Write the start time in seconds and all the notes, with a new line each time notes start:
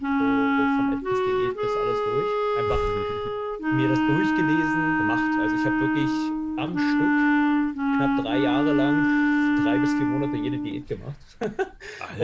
0.00 C#4
1.01 F#4
1.54 G#4
3.59 D#4
6.71 D4
7.73 C#4
8.25 D4